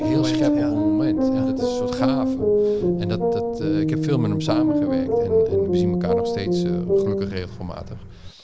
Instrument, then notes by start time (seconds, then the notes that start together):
tuba
0.00 D#4
0.39 D4
0.75 D#4
1.17 C4
1.59 B3
1.97 C4
2.40 G#3
2.81 F3
3.20 A#3
3.59 D#3
4.47 D#4
4.67 D4
4.86 C4
5.07 A#3
5.28 A3
5.50 G3
5.67 F3
6.06 A#3
6.45 F3
6.88 G3